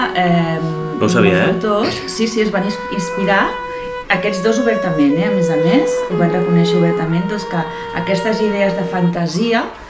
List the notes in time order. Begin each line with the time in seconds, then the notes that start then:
0.00 F#4
2.52 B4
4.08 C#5
5.09 B4
6.10 G#4
7.10 A#4